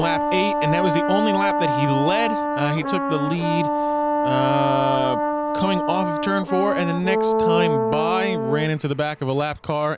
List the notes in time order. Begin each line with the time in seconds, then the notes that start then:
0.00 D4
2.82 C#4
3.38 D4
6.46 C#4
7.01 A3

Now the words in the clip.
lap eight, and that was the only lap that he led. Uh, he took the lead uh, coming off of turn four, and the next time by, ran into the back of a lap car